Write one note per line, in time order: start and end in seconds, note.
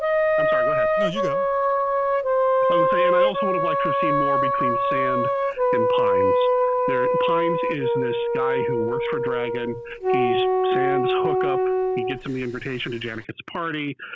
0.00 1.11 D#5
1.12 2.23 C#5
2.23 3.31 C5
3.31 5.54 C#5
5.56 7.76 B4
7.76 9.97 A#4
9.97 12.20 F#4